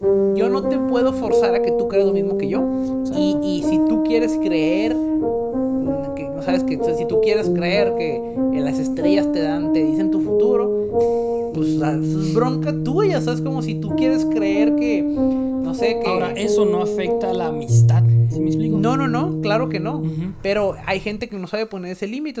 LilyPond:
\new Staff \with { instrumentName = "tuba" } { \time 4/4 \tempo 4 = 95 g4 c'4 ais4 g4 | c'4 d'8. dis'2~ dis'16~ | dis'16 ais8 c'8 cis'4 c'8 ais8 a8 f16~ | f16 ais4 c'4 d'4 dis'8.~ |
dis'16 gis4 ais4 dis4.~ dis16~ | dis2 dis'4 d'4 | c'4 ais4 gis4 ais4 | ais,4 dis2. | }